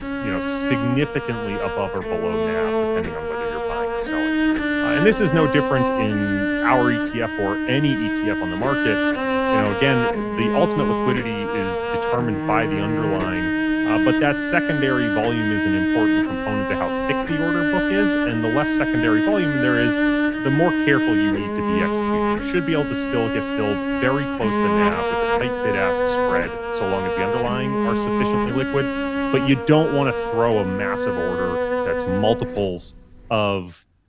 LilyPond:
\new Staff \with { instrumentName = "cello" } { \time 4/4 \tempo 4 = 59 cis'4 ais4 a4 ais4 | dis'8 d'8 c'4 d'4 dis'4~ | dis'8 d'8 c'8 ais8 gis4 ais4 | dis4 dis'4 d'4 dis'4 |
c'4 d'4 dis'4 d'4 | dis'4 gis4 cis'2 | gis8 ais8 b4 ais4 gis4 | cis'4 ais4 b2 | }